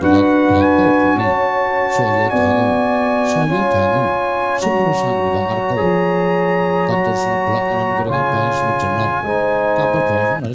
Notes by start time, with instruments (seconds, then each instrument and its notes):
0.00 tuba D4, trombone F#4, horn B4, trumpet F#5
0.60 trumpet G#5
1.14 tuba C#4, horn C#5, trumpet A5
2.29 tuba B3, horn D5, trumpet G#5
3.47 tuba C#4, trombone F4, horn C#5
4.61 tuba F#3, trombone F#4, trumpet A#5
5.76 tuba F3, trombone G#4
6.91 tuba F#3, trombone F#4
8.08 tuba C#3, trombone F4, trumpet G#5
9.23 tuba G#3, trombone D#4, horn C5